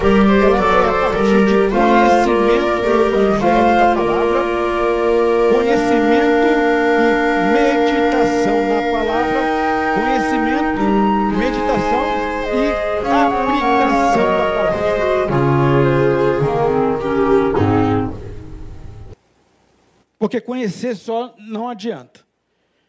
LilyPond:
<<
  \new Staff \with { instrumentName = "flute" } { \time 4/4 \tempo 4 = 106 d''2. f''4 | d''4. dis''8 f''4 d''4~ | d''2 f''2~ | f''1 |
g''2. ais''4 | gis''2 dis''4 f''8 fis''16 gis''16 | fis''8 f''8 dis''2 cis''4 | c''4 ais'8 gis'8 ais'4 gis'4 | }
  \new Staff \with { instrumentName = "viola" } { \time 4/4 ais'8 c''8 d''8 c''8 ais'4 c''4 | ais'2 c''4 ais'4~ | ais'1~ | ais'1~ |
ais'1 | c''2. cis''4~ | cis''2 c''4 gis'4~ | gis'2 g'4 dis'4 | }
  \new Staff \with { instrumentName = "clarinet" } { \time 4/4 g'4 a'4. g'8 f'4~ | f'4 g'4 f'2~ | f'2 d'2~ | d'1 |
dis'1~ | dis'2 gis'2 | cis'4 ais'4 gis'8 fis'8 f'4~ | f'4 ais8 c'8 cis'4 c'4 | }
  \new Staff \with { instrumentName = "double bass" } { \time 4/4 g4 fis4 g4 a4 | ais4 a8 g8 a4 ais4~ | ais1~ | ais1 |
dis'2. g4 | gis2. cis'8 c'8 | ais8 gis8 fis4 gis4 cis4~ | cis4 dis2 gis,4 | }
>>